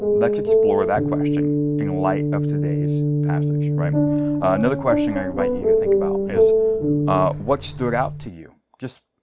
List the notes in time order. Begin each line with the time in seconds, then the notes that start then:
0.00 G#3
0.46 A3
0.96 D3
3.93 D4
4.40 C#4
4.89 D4
5.11 C#4
5.36 B3
5.62 A3
5.84 G3
6.33 A3
6.80 D3